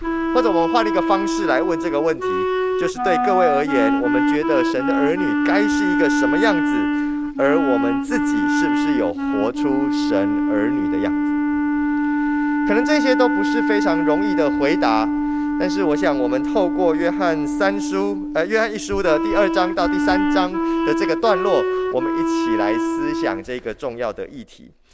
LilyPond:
\new Staff \with { instrumentName = "clarinet" } { \time 4/4 \tempo 4 = 82 e'2. fis'4 | b4 cis'8 d'8 e'8 cis'8 d'4~ | d'2 cis'4 d'4~ | d'8 cis'8 d'2.~ |
d'1~ | d'1~ | d'2 e'4 d'4 | e'4 fis'4 e'2 | }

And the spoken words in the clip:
或者我们换一个方式来问这个问题，就是对各位而言，我们觉得神的儿女该是一个什么样子？而我们自己是不是有活出神儿女的样子？可能这些都不是非常容易的回答。但是，我想我们透过约翰三书，呃，约翰一书的第二章到第三章的这个段落，我们一起来思想这个重要的议题：